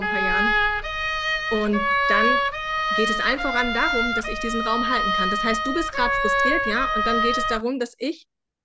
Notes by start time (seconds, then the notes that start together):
0.00 G#4
0.83 D#5
1.72 C#5
2.52 D#5
3.37 F5
4.23 D#5
5.93 C#5
6.74 D#5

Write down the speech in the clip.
ein paar Jahren. Und dann geht es allen voran darum, dass ich diesen Raum halten kann. Das heißt, du bist gerade frustriert, ja, und dann geht es darum, dass ich